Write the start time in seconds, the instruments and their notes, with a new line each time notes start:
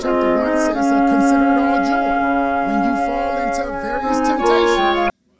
0.00 bassoon C4, clarinet F4, oboe G#4, flute D#5
0.40 clarinet D#4
0.72 bassoon C#4, clarinet C#4, flute F5
2.20 bassoon C#3
2.94 bassoon C#4
3.68 flute G#5
4.02 bassoon C4, clarinet D#4
4.37 bassoon A#3, clarinet F4, oboe C#5
4.76 bassoon G#3, flute G5
4.95 flute F5